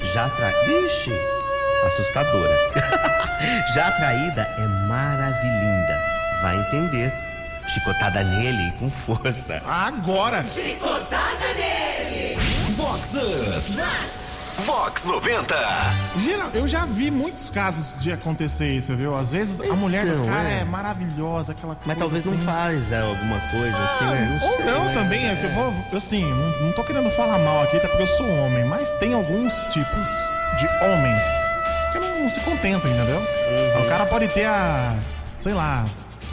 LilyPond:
\new Staff \with { instrumentName = "violin" } { \time 4/4 \tempo 4 = 55 d''4 cis''4 d''8 e''8 f''4 | e''2. g''8 fis''16 g''16 | fis''1~ | fis''1~ |
fis''1~ | fis''4 g''2. | d''2. e''4~ | e''2 d''2 | }